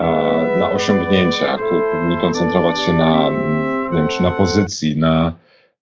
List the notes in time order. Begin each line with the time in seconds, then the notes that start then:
0.00 G#3 B3 B4 E5
0.76 D5
1.53 A3 E4 A4 C5
2.33 B3 D4 D5
2.73 G4
3.10 C4 E5
3.90 A3 A4 F#5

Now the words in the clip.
na osiągnięciach, powinni koncentrować się na, nie wiem, czy na pozycji, na,